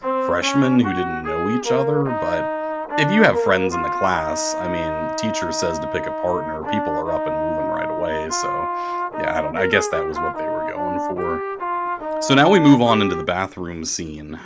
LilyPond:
\new Staff \with { instrumentName = "trombone" } { \time 4/4 \tempo 4 = 145 c'4 cis'4 fis'4 gis'4 | ais4 dis'2 d'4 | ais4 f'4 dis'2~ | dis'1 |
d'4 dis'2. | f'2 dis'4 ais'8 gis'8 | g'8 f'8 dis'4 d'4 g'4 | f'4 dis'4 d'4 g'4 | }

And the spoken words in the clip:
freshmen who didn't know each other, but if you have friends in the class, I mean, teacher says to pick a partner, people are up and moving right away. So, yeah, I don't know. I guess that was what they were going for. So now we move on into the bathroom scene.